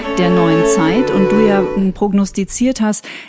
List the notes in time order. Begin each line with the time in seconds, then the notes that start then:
0.00 A3 C#4 A4 C#5
0.90 D3 F#4 B4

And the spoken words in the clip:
der neuen Zeit und du ja hm, prognostiziert hast,